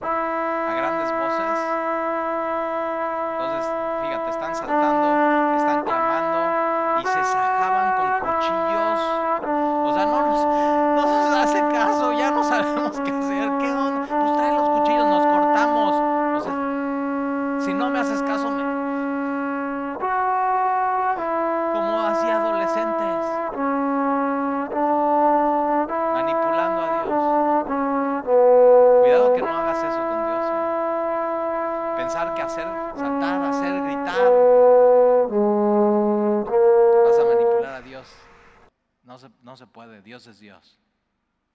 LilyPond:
\new Staff \with { instrumentName = "trombone" } { \time 4/4 \tempo 4 = 51 e'1 | d'4 e'4 fis'4 e'4 | d'2. cis'4 | d'2 cis'2~ |
cis'4 fis'4 e'2 | cis'4 d'4 e'4 d'8 cis'8 | b4 e'2. | cis'4 b4 gis4 ais4 | }